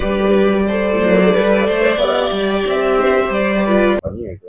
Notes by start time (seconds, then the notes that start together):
0.00 G3 G4 B4 D5
0.67 A4 C5
1.01 F#3
1.34 G3 B4
1.66 A3 C5
1.96 B3 G4 D5
2.31 G3
2.66 C4 E5
2.99 C5
3.29 G3 D5
3.65 F4 B4